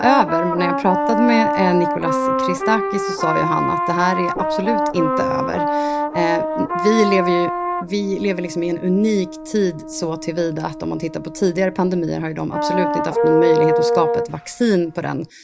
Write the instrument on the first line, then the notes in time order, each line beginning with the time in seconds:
trombone
0.00 D4
0.27 E4
0.56 C#4
0.83 D4
2.02 C4
2.59 G4
3.20 F4
4.38 D#4
4.64 D4
4.94 C4
5.56 D4
6.11 D#4
6.69 F4
7.86 D#4
12.52 D4
13.11 A#3